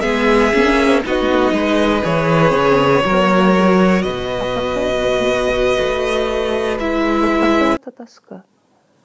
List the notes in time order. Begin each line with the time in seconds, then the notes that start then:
0.00 G#3 B3 G#4 E5
0.53 A#3 C#4
1.03 B3 D#4 F#4 D#5
1.52 G#3 B4
2.02 E3 G#4 C#5
2.52 C#3
3.04 F#3 F#4 A#4
4.02 B2 B4 D#5
5.79 A3
6.78 G#3 E4 E5